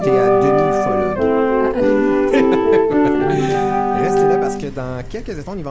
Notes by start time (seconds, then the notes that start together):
0.00 G3 B3 G4 D5
0.86 F#4
1.15 A3 C4 E4 C5
1.47 F#4
1.73 B3 D4 G4 B4
2.30 C4 E4 A4
2.63 A3
2.88 D4 F#4
3.18 D3 G4
3.34 C4
3.46 G3 B3 G4